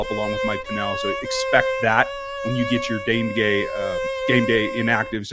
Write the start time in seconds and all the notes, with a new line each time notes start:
0.02 C5
0.64 C#5
1.23 C5
1.88 C#5
3.11 C5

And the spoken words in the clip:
up along with Mike Pennel. So expect that when you get your game day uh, game day inactives,